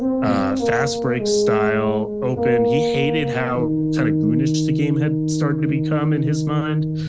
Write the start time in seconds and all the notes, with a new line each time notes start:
0.00 C4
0.59 A#3
1.18 G#3
2.36 A#3
3.54 D#3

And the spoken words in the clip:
uh, hmm. fast break style, open. He hated how kind of goonish the game had started to become in his mind